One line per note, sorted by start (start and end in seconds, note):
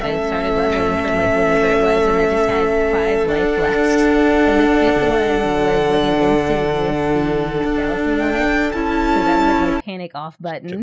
0.00 3.27 A3
0.00 3.27 C#4
0.00 9.80 A4
0.00 3.27 E5
3.27 8.72 D4
3.27 5.44 D4
3.27 8.17 F#5
5.44 7.62 D3
7.63 8.72 D4
8.17 8.72 G5
8.72 9.80 C#4
8.72 9.80 E4
8.72 9.80 A5